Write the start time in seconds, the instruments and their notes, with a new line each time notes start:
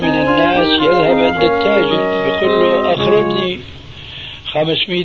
0.00 tuba C4, trombone D#4, horn C5, trumpet G#5
0.24 tuba D4, trombone F4
0.52 tuba D#4, trombone G4, horn A#4, trumpet G5
0.78 tuba C#4, trombone F4, horn G#4, trumpet F5
1.06 tuba C4, trombone D#4
1.34 tuba A#3, trombone C#4, horn A#4
1.62 tuba G#3
1.89 tuba F#3, trumpet D#5
2.41 tuba G#3, trombone C4, horn G#4
2.67 horn F#4
2.95 tuba C#3, trombone G#3, horn F4, trumpet C#5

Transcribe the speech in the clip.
من الناس يذهب عند التاجر بيقول له أقرضني 500